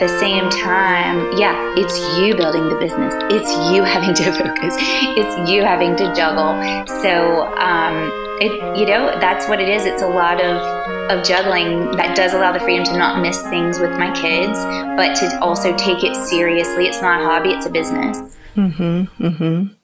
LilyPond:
<<
  \new Staff \with { instrumentName = "flute" } { \time 4/4 \tempo 4 = 105 c''2 d''4 c''4 | d''4 dis''4 f''4 g''4~ | g''4 f''2 g''4 | dis''2. f''4~ |
f''4 fis''4 f''4 dis''4~ | dis''4 f''2 dis''4 | cis''4 dis''4 f''4 dis''8 cis''8 | c''4 ais'2 gis'4 | }
  \new Staff \with { instrumentName = "oboe" } { \time 4/4 a'8 ais'8 c''4. ais'4 a'8 | ais'4 a'4 ais'2 | c''2 ais'4 b'4 | g'4 c''2 cis''4~ |
cis''4. c''8 cis''2 | c''8 ais'8 gis'4 ais'4. gis'8~ | gis'4 ais'4 gis'4 ais'4~ | ais'8 gis'4. g'4 dis'4 | }
  \new Staff \with { instrumentName = "clarinet" } { \time 4/4 f'1~ | f'4 dis'4 f'4 dis'4~ | dis'2 d'2 | dis'4 gis'2.~ |
gis'4 fis'4 gis'4 ais'4 | gis'8 fis'8 f'8 dis'8 cis'4. c'8 | cis'2~ cis'8 c'8 ais4 | c'8 dis'8 f'8 ais8 dis'8 cis'8 c'4 | }
  \new Staff \with { instrumentName = "bassoon" } { \time 4/4 f8 g8 a8 f8 ais4 f4 | ais4 c'4 d'4 dis'4 | c'4 gis4 ais8 gis8 g4 | c'8 ais8 gis2 f8 dis8 |
cis4 dis4 f4 fis4 | gis4 cis'8 c'8 ais8 gis8 fis8 gis8 | f4 fis4 cis'4 g4 | gis4 cis4 dis4 gis,4 | }
>>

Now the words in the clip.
the same time, yeah, it's you building the business. It's you having to focus. It's you having to juggle. So, um, it, you know, that's what it is. It's a lot of, of juggling that does allow the freedom to not miss things with my kids, but to also take it seriously. It's not a hobby, it's a business. Mm-hmm. Mm-hmm.